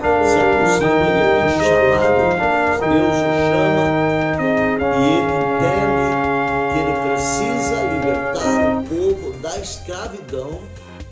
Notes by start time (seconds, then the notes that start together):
0.00 A#3 D4 A#4 F5
0.19 G#3
0.39 G3
0.61 F3
0.80 D#3 D#4 G5
0.99 F3
1.21 G3
1.42 D#3
1.59 G#3 C5 D#5
1.78 G3
2.01 G#3 F5
2.20 F3
2.38 A#3 D4 A#4
2.80 D#3 D#4 G5
4.38 C4 G#4 D#5
4.78 C#4 F5
5.59 C#3
8.00 C#4
8.39 C4 D#4 D#5